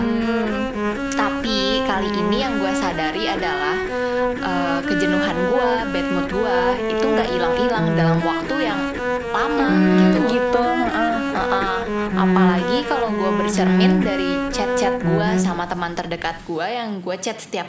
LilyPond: \new Staff \with { instrumentName = "cello" } { \time 4/4 \tempo 4 = 124 gis8 ais8 c'8 gis8 cis'4 c'4 | gis4 cis'4 dis'8 e'8 fis'4 | b4 cis'4 d'4 b4 | cis'4 b4 a4 b4 |
e4 e'8 dis'8 cis'8 b8 ais4 | fis4 b4 e'8 dis'8 cis'8 b8 | ais8 gis8 fis4 b8 ais8 gis4 | fis4 cis'4 b4 e8 fis8 | }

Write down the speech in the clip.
Hmm, Tapi kali ini yang gua sadari adalah eh, kejenuhan gua, bad mood gua itu nggak hilang-hilang dalam waktu yang lama hmm, gitu. Gitu. heeh. Uh-uh. Apalagi kalau gue bercermin dari chat-chat gue sama teman terdekat gue yang gue chat setiap